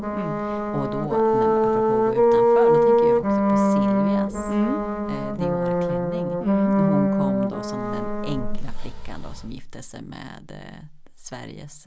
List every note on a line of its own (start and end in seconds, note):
0.00 1.07 G#3
1.09 2.14 A3
2.14 3.21 A#3
3.21 4.29 G3
4.32 5.37 G#3
5.37 6.44 F3
6.44 7.50 G3
7.50 8.57 G#3